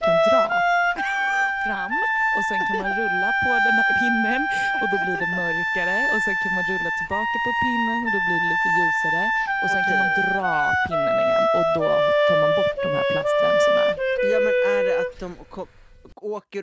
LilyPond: \new Staff \with { instrumentName = "clarinet" } { \time 4/4 \tempo 4 = 127 e''4 f''4 g''2 | a''2 g''2~ | g''2. a''4~ | a''2. ais''4~ |
ais''4 a''2. | g''2 fis''4 e''4~ | e''4 d''2 cis''4 | d''4. c''8 b'2 | }